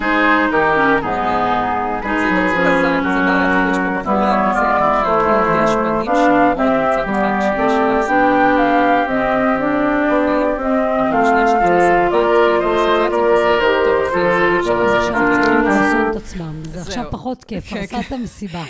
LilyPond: <<
  \new Staff \with { instrumentName = "flute" } { \time 4/4 \tempo 4 = 119 c''4 ais'4 gis'2 | b'2 ais'2 | b'8 cis''8 d''4 c''2 | f''4 e''4 d''2 |
g''4 f''4 dis''4 d''4~ | d''4 dis''4 f''2 | d''4 dis''4 d''4 c''4~ | c''4 d''4 ais'2 | }
  \new Staff \with { instrumentName = "oboe" } { \time 4/4 gis'4 g'4 dis'2 | gis'2 fis'2 | e'4 f'8 e'2~ e'8 | d'4 g'2.~ |
g'1~ | g'2 f'4 a'4 | ais'4 c''4 ais'2 | a'4 ais'4 f'4 g'4 | }
  \new Staff \with { instrumentName = "clarinet" } { \time 4/4 dis'4. cis'8 b2 | dis'4 cis'2. | b2 a2 | d'4 c'4 b4 c'4 |
d'2 c'4 d'4~ | d'4 c'2 f'4~ | f'2. g'4 | f'2 d'2 | }
  \new Staff \with { instrumentName = "bassoon" } { \time 4/4 gis4 dis4 gis,2 | gis8 fis8 f4 fis2 | g4 gis4 a2 | b4 c'4 g4 a4 |
b2 c'2 | b4 c'4 a4 f4 | ais4 a4 ais4 dis4 | f4 ais,4 ais8 a8 g8 a8 | }
>>